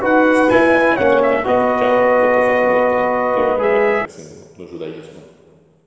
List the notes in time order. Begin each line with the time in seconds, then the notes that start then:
0.00 D#4 F#4 B4 F#5
0.49 E4 G#5
0.94 A#3 C#4 C#5 F#5
1.22 E5
1.43 B3 F#4 B4 D#5
3.35 A#3
3.57 G#3 G#4 E5